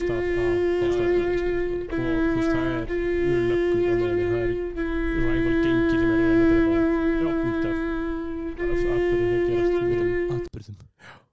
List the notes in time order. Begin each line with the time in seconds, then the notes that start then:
0.00 F4
1.90 E4
2.87 F4
4.74 E4
8.57 F4